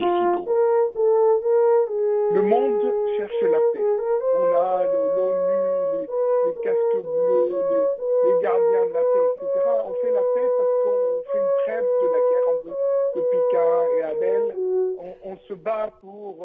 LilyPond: \new Staff \with { instrumentName = "horn" } { \time 4/4 \tempo 4 = 128 f'4 ais'4 a'4 ais'4 | gis'2. ais'4 | gis'8 ais'8 c''4 cis''2~ | cis''4 b'4 ais'4 b'4 |
cis''4 b'4 ais'4 b'4 | cis''4 b'2. | cis''4 b'2 cis''4 | b'2 ais'4 fis'4 | }